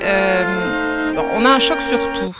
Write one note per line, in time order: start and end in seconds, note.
0.00 1.13 A3
0.00 0.57 F4
0.00 1.16 C5
0.00 1.12 F5
0.61 1.15 D#4
1.12 2.28 A#3
1.12 2.28 C#4
1.12 2.28 A#4
1.12 2.25 G5